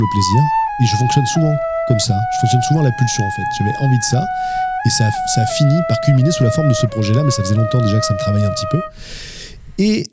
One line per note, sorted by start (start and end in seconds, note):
0.00 0.33 B5
0.33 0.66 A5
0.66 1.35 G#5
1.35 2.04 E5
2.07 2.75 F#5
2.75 4.12 G#5
4.12 4.79 F#5
4.79 5.13 G#5
5.14 5.48 F#5
5.49 6.18 E5
6.18 6.87 D#5
6.89 7.54 C#5
7.54 8.92 D#5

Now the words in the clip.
le plaisir. Et je fonctionne souvent comme ça. Je fonctionne souvent à la pulsion, en fait. J'avais envie de ça. Et ça, ça a fini par culminer sous la forme de ce projet-là, mais ça faisait longtemps déjà que ça me travaillait un petit peu. Et